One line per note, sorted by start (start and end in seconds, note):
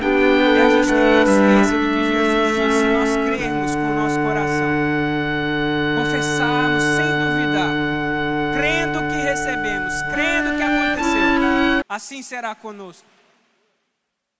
0.00 0.86 B3
0.00 2.54 D4
0.00 0.43 G4
0.00 0.85 G5
0.43 0.85 A4
0.85 1.26 A3
0.85 1.66 B4
0.85 1.26 F#5
1.26 1.68 G3
1.26 3.38 E5
1.66 3.37 A3
1.66 11.80 A4
2.54 3.37 C#4
3.37 10.14 D3
3.37 10.98 D4
3.37 10.57 F#5
10.14 10.98 D4
10.59 10.97 G5
10.97 11.82 C#4
10.97 11.82 E4
10.97 11.39 A5
11.41 11.82 F#5